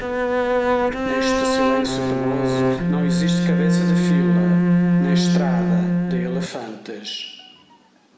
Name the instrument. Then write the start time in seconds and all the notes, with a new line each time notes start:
cello
0.00 B3
0.93 C4
1.85 C3
2.78 F3